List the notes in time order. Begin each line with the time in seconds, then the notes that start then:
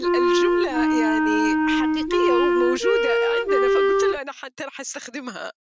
0.00 F4
0.68 D#4
2.07 F4
2.79 A#4
3.45 G4